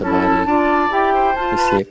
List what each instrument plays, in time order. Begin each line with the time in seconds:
0.00 bassoon C#4, clarinet E4, oboe A4, flute A5
0.45 bassoon D4, clarinet F4, oboe D5
0.89 bassoon E4, clarinet G4, flute G5
1.14 oboe C5
1.35 bassoon F4, clarinet F4, flute A5
1.57 oboe B4